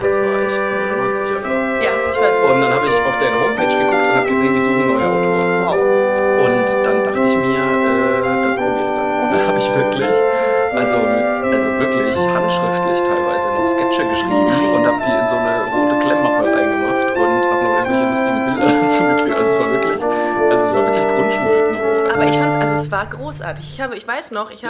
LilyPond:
<<
  \new Staff \with { instrumentName = "trumpet" } { \time 4/4 \tempo 4 = 84 d''2 e''4 f''4 | d''4 g''8 f''8 e''4 f''4 | d''2 e''4. f''8 | g''2 f''2 |
e''4 a''2. | ais''4 a''2 g''4 | a''4 g''4 f''4 e''4 | d''4 e''2 f''4 | }
  \new Staff \with { instrumentName = "horn" } { \time 4/4 b'2 c''2 | ais'4 g'2 a'4 | g'1~ | g'4 b'4 c''4 d''4 |
c''1 | d''4 e''4 d''4. c''8~ | c''2 a'4. g'8 | f'4 ais'4 a'2 | }
  \new Staff \with { instrumentName = "trombone" } { \time 4/4 g'2. f'4~ | f'4 d'4 c'2 | b2 c'2 | d'2 a'4 g'4~ |
g'4 f'2.~ | f'4 e'4 f'4 g'4 | f'4 e'4 d'4 cis'4 | d'2~ d'8 cis'8 d'4 | }
  \new Staff \with { instrumentName = "tuba" } { \time 4/4 g2 c'8 ais8 a4 | ais4 b4 c'4 f4 | g2 c'2 | b4 g4 a4 b4 |
c'4 f4 f'4 e'4 | d'4 cis'4 d'4 e'4 | f'4 c'4 d'4 a4 | ais8 a8 g4 a4 d4 | }
>>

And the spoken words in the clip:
Das war echt 99, ja genau. ja, ich weiß noch. Und dann habe ich auf deren Homepage geguckt und habe gesehen, die suchen neue Autoren. Wow. Und dann dachte ich mir, äh, das probiere ich jetzt einfach mal. Und Mhm. dann habe ich wirklich, also mit, also wirklich handschriftlich teilweise noch Sketche geschrieben Nein. und habe die in so eine rote Klemmmappe reingemacht und habe noch irgendwelche lustigen Bilder dazu geklebt. Also es war wirklich, also es war wirklich Grundschulniveau. Aber ich fand's, also es war großartig. Ich habe, ich weiß noch, ich Ja.